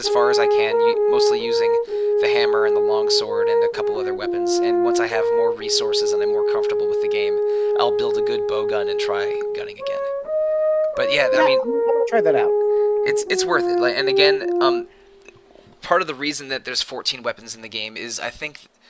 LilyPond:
\new Staff \with { instrumentName = "horn" } { \time 4/4 \tempo 4 = 129 gis'4. ais'8 gis'4 ais'4 | gis'2. ais'4 | gis'8 fis'8 f'2 ais'4 | gis'1~ |
gis'1~ | gis'4 cis''4 dis''4. cis''8 | c''4 ais'4 gis'2~ | gis'8 fis'8 f'4 g'4 f'4 | }